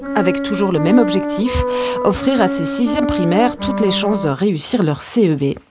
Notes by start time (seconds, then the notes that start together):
0.00 C#4
0.74 D4
1.43 B3
2.14 C#4
2.83 D4
3.58 G3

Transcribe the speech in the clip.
Avec toujours le même objectif, offrir à ces sixièmes primaires toutes les chances de réussir leur CEB,